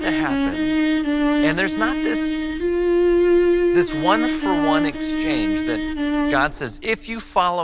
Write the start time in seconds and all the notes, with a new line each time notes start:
0.00 D#4
0.26 C#4
0.52 D#4
1.03 D4
1.56 D#4
2.59 F4
3.87 D#4
4.40 D4
4.94 D#4
5.96 D4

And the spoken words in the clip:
to happen. And there's not this, this one for one exchange that God says, if you follow